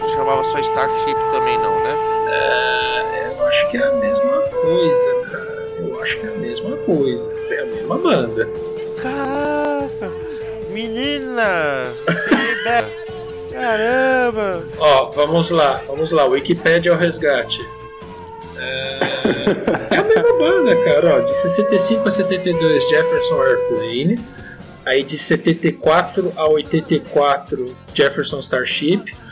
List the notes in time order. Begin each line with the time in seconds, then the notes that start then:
0.00 A4
3.38 D5
3.76 C#5
4.52 B4
5.27 A4
20.26 B4
21.01 C#5
22.49 B4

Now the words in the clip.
chamava só Starship também, não, né? É, eu acho que é a mesma coisa, cara. Eu acho que é a mesma coisa. É a mesma banda. Caraca! Menina! Caramba! Ó, vamos lá, vamos lá. Wikipedia ao resgate. É, é a mesma banda, cara. Ó, de 65 a 72, Jefferson Airplane. Aí de 74 a 84, Jefferson Starship.